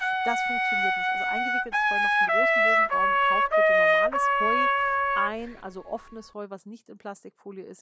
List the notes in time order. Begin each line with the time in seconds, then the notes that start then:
0.00 F#5
1.71 G#5
2.28 E5
2.89 C#5
3.50 D#5
4.12 C#5